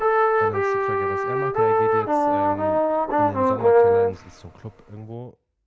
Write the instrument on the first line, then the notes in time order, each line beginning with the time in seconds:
trombone
0.00 A4
0.52 G4
1.54 A4
2.06 D4
2.57 D#4
3.10 D4
3.33 C4
3.60 A#3